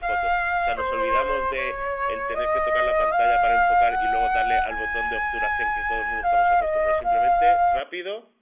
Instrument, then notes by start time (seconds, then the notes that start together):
flute
0.01 F5
0.76 C5
1.56 C#5
2.34 D#5
3.11 F5
3.89 F#5
4.68 G#5
6.23 F5
6.61 D#5
7.03 F5